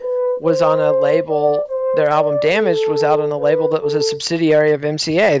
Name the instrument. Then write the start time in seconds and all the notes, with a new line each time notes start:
horn
0.00 B4
0.42 C5
1.28 D5
1.68 C5
2.11 D5
2.51 A4
3.37 B4
3.80 A4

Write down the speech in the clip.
was on a label their album damaged was out on a label that was a subsidiary of mca